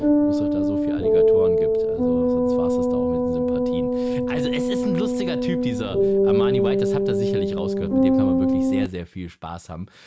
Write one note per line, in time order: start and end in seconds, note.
0.00 0.98 D4
1.01 1.97 A3
1.97 5.91 B3
5.93 7.90 G3
7.90 8.86 C4